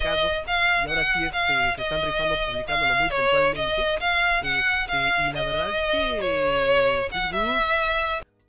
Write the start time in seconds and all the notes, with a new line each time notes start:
0.00 D#5
0.47 F5
0.87 F#5
1.33 F5
1.77 D#5
2.67 F5
3.10 C#5
3.55 D#5
4.00 F5
4.43 F#5
4.88 F5
5.35 D#5
6.20 C#5
7.11 F#5
7.32 E5